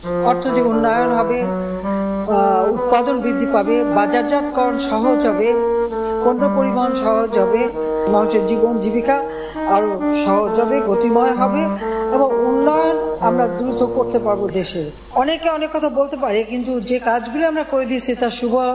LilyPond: \new Staff \with { instrumentName = "bassoon" } { \time 4/4 \tempo 4 = 132 f4 e8 d8 e4 fis4 | g4 a4 b4 cis'4 | d'2 cis'4 d'4 | ais4 a4 g4 c'4 |
ais4 dis2.~ | dis4 dis'4 d'4 a4 | ais4 g4 a4 ais4 | dis4 f4 ais,2 | }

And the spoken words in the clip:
অর্থনৈতিক উন্নয়ন হবে উৎপাদন বৃদ্ধি পাবে, বাজারজাতকরণ সহজ হবে, পণ্য পরিবহন সহজ হবে, মানুষের জীবন জীবিকা আরও সহজ হবে, গতিময় হবে এবং উন্নয়ন আমরা দ্রুত করতে পারব দেশে। অনেকে অনেক কথা বলতে পারে, কিন্তু যে কাজগুলি আমরা করে দিয়েছি, তার শুভ